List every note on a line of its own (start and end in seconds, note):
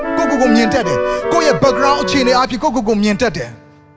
0.00 0.40 C#4
0.00 0.40 E4
0.00 0.81 A4
0.00 0.38 E5
0.38 0.81 D4
0.38 0.61 D4
0.38 0.78 F#5
0.61 0.80 E4
0.80 1.22 B3
0.80 1.20 F#4
0.80 1.20 B4
0.80 1.21 D5
1.20 1.60 A#3
1.20 1.60 G4
1.20 1.60 C#5
1.20 1.60 E5
1.60 2.00 B3
1.60 2.41 F#4
1.60 2.22 B4
1.60 2.00 D5
2.01 2.41 F#3
2.01 2.41 C#5
2.23 2.43 A#4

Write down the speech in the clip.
ကိုကိုကိုမြင်တတ်တယ် ကိုရဲ့ background အခြေအနေအဖြစ်ကိုကိုကိုမြင်တတ်တယ်